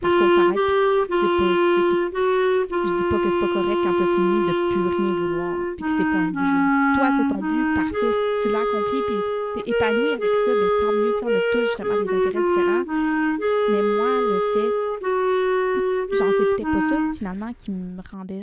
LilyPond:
\new Staff \with { instrumentName = "clarinet" } { \time 4/4 \tempo 4 = 112 f'4 g'4 f'2 | fis'4 f'2.~ | f'2~ f'8. dis'4 cis'16~ | cis'4.~ cis'16 dis'4 gis'4~ gis'16~ |
gis'2 ais'4 gis'4~ | gis'4 ais'4 gis'8 fis'8 f'4 | dis'4 gis'2. | fis'2 g'4 dis'4 | }